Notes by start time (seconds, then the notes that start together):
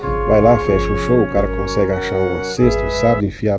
0.00 C#3 F4 G#4 C#5
0.65 F3 C#4
1.31 F#3 A#4
1.91 F#5
2.57 G#3 G#4 B4 E5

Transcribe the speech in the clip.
vai lá, fecha o show, o cara consegue achar uma sexta, um sábado, enfia a